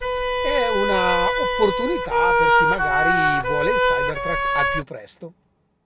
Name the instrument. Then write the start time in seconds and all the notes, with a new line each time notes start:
oboe
0.01 B4
2.10 A#4
2.77 F#4
3.43 B4
4.14 C#5